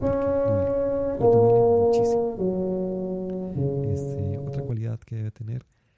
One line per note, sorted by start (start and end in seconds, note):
0.01 1.18 C#4
1.20 2.37 A#3
2.37 3.55 F#3
3.55 4.71 C#3